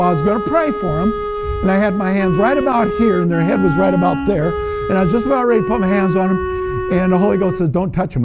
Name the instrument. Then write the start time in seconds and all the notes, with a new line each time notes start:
clarinet
0.00 G#4
2.17 F#4
2.73 G#4
3.27 C#4
4.38 G#4
5.46 F#4